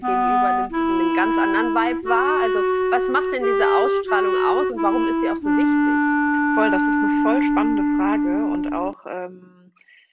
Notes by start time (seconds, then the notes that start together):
0.02 B3
0.70 E4
2.02 F#4
3.39 G4
4.04 F#4
4.73 E4
5.40 D4